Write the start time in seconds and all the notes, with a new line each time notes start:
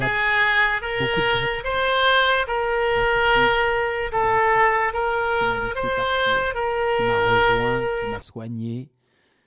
0.00 G#4
0.81 A#4
1.64 C5
2.47 A#4
4.11 A4
4.93 A#4
5.75 C5
6.54 A#4